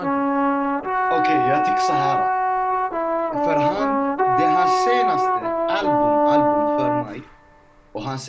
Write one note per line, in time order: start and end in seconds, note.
0.00 0.83 C#4
0.84 2.91 F#4
2.91 3.33 E4
3.33 3.74 D4
3.77 4.18 C#4
4.18 5.41 F#4
5.41 5.81 E4
5.81 7.06 D4